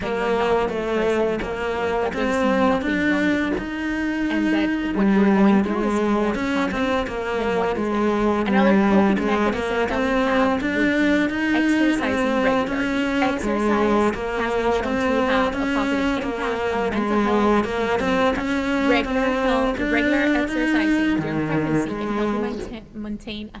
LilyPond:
\new Staff \with { instrumentName = "cello" } { \time 4/4 \tempo 4 = 85 ais4 a4 ais4 c'4 | d'4 dis'2 g4 | gis4 cis'8 c'8 ais4 gis4 | g4 gis8 ais8 c'4 d'4 |
dis'4 c'4 cis'4 gis4 | ais4 c'4 cis'4 ais4 | gis4 ais8 c'8 cis'4 c'4 | d'4 dis'4 dis4 gis4 | }